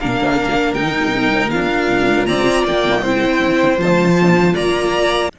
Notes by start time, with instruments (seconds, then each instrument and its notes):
0.00 cello A#3, viola D4, violin A#4 F5
0.73 cello D#4, viola D#4, violin G5
1.50 cello D4, viola F4, violin F5
2.25 cello C4, violin D5 A#5
2.64 cello A#3, violin G5
3.02 cello C4, viola E4, violin C5
3.78 cello F3, viola F4, violin A5
4.54 cello A#3, violin D5 A#5